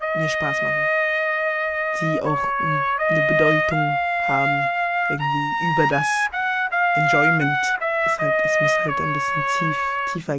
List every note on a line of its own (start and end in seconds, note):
0.00 2.22 D#5
2.24 2.98 C#5
2.98 3.70 D#5
3.70 5.19 F5
5.19 5.91 A#5
5.91 6.28 G#5
6.32 6.69 F#5
6.71 7.40 F5
7.40 7.77 F#5
7.80 8.17 E5
8.18 8.88 D#5
8.88 10.17 C#5